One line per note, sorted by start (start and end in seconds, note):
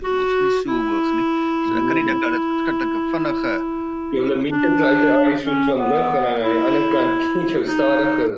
0.01 0.64 F#4
0.64 4.47 E4
4.47 5.43 D4
5.43 5.74 C#4
5.74 6.38 B3
6.40 7.64 E4
7.64 8.27 D#4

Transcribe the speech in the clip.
mos nie so hoog nie. So ek kan nie dink dat dit verskriklike vinnige jou limiet is uit die spoed van lig en aan die ander kant jou stadige